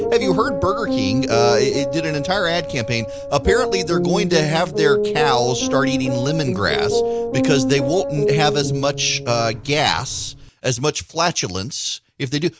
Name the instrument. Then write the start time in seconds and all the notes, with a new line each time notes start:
tuba
0.00 A#3
0.20 C4
0.45 C#4
0.85 C4
1.29 G#3
1.71 C#4
3.45 A#3
3.89 F3
4.30 F#3
4.72 G#3
5.16 A#3
5.60 C4
6.05 C#4
6.45 F#3
6.68 G#3
6.90 A#3
7.31 C4
7.76 C#4
8.15 G#3
8.62 C#3